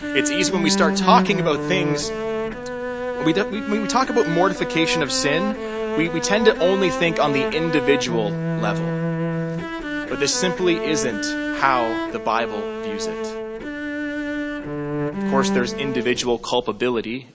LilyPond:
\new Staff \with { instrumentName = "cello" } { \time 4/4 \tempo 4 = 119 d'4 g4 fis8 e8 d4 | a4 b2 cis'4 | d'4 b4 c'4 a4 | b4 c'4 a4 b4 |
e2. e'8 d'8 | cis'8 b8 a4 d'4 e'4 | a2. d'4~ | d'4 d4 g4 a4 | }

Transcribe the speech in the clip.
It's easy when we start talking about things, when we, talk about mortification of sin, we, we tend to only think on the individual level. But this simply isn't how the Bible views it. Of course, there's individual culpability,